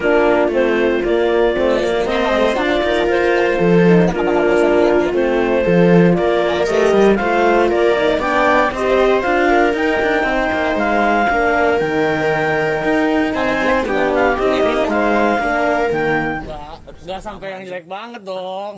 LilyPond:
<<
  \new Staff \with { instrumentName = "clarinet" } { \time 4/4 \tempo 4 = 117 ais'4 c''4 d''2 | dis''4 d''4 c''2 | ais'2 c''2 | d''4 dis''4 f''4 d''4 |
g''4 dis''4 f''4 g''4~ | g''4 f''2 g''4~ | g''2 gis''4 g''8 f''8 | dis''4 f''2 g''4 | }
  \new Staff \with { instrumentName = "viola" } { \time 4/4 f'1 | c''4. ais'4. a'4 | f'2. a'4 | ais'2 c''4 ais'4 |
d''4 c''4. ais'4. | c''2 ais'2~ | ais'2 c''4 g'4~ | g'4 c''4 ais'2 | }
  \new Staff \with { instrumentName = "horn" } { \time 4/4 d'4 c'4 ais4 c'8 ais8~ | ais8 a8 f'2~ f'8 dis'8 | d'2 c'4 f'4~ | f'4 g'4 f'4. dis'8 |
d'4 g'4 f'4 dis'4~ | dis'2 d'4 dis'4~ | dis'2. d'4 | dis'2 d'4 ais4 | }
  \new Staff \with { instrumentName = "cello" } { \time 4/4 ais4 a4 ais4 a8 ais8 | c'4 d'8 dis'8 f'4 f4 | ais2 a4 f4 | ais4 a8 g8 a4 ais4 |
b4 c'4 d'4 dis'8 d'8 | c'8 ais8 gis4 ais4 dis4~ | dis4 dis'4 c'4 b4 | c'8 ais8 gis4 ais4 dis4 | }
>>